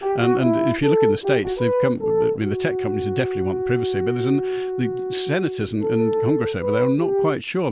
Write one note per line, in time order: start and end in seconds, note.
0.01 0.20 G4
0.20 0.40 F#4
0.40 0.80 E4
0.81 1.21 A4
1.23 1.43 G4
1.43 1.57 F#4
1.57 1.97 B4
2.00 2.40 A4
2.41 5.79 F#4
5.79 6.59 A4
6.59 6.97 B4
6.97 7.37 G4